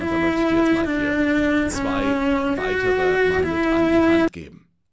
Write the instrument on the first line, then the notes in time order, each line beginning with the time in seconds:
cello
0.00 E4
0.84 D4
1.74 C#4
2.57 F#4
3.43 E4